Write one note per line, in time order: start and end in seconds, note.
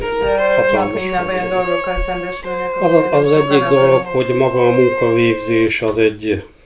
0.00 0.38 A#4
0.38 0.78 C5
0.80 2.43 C#5
2.44 3.24 C5
3.24 4.04 C#5
4.04 5.66 C5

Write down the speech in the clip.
hisz Hatalmas nap nap olyan probléma. dolgokkal szembesülnek. Az az, az, az egyik dolog, hogy maga a munkavégzés az egy,